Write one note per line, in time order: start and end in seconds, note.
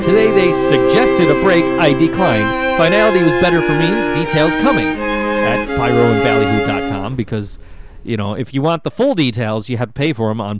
0.00 2.14 C3
0.00 2.83 E4
0.00 2.13 G4
0.00 2.12 C5
2.13 2.84 C4
2.13 3.54 C5
2.13 2.84 G5
2.84 4.25 F4
2.84 3.53 F4
2.84 4.25 G#5
3.53 4.24 D4
3.53 4.95 A#4
4.25 5.66 D#4
4.25 4.94 D#4
4.25 4.95 G5
4.94 5.65 G#3
4.94 5.66 C5
4.94 5.67 G#5
5.65 7.06 C#4
5.65 7.07 C#4
5.65 7.07 G#4
5.65 7.08 F5